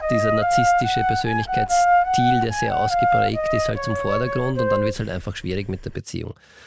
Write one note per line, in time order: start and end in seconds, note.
0.00 0.41 D#5
0.41 0.82 F5
0.82 1.23 F#5
1.24 1.45 G#5
1.46 1.67 F#5
1.68 2.04 F5
2.04 2.45 F#5
2.49 2.68 G#5
2.68 2.89 F#5
2.89 3.30 F5
3.32 3.74 D#5
3.74 4.55 C#5
4.55 4.96 C5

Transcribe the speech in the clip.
dieser narzisstische Persönlichkeitsstil, der sehr ausgeprägt ist, halt zum Vordergrund und dann wird es halt einfach schwierig mit der Beziehung.